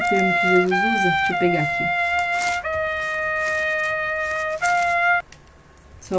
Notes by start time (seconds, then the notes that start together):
0.00 F5
0.70 G5
1.31 F5
2.63 D#5
4.60 F5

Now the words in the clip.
o termo que Jesus usa. Deixa eu pegar aqui. Só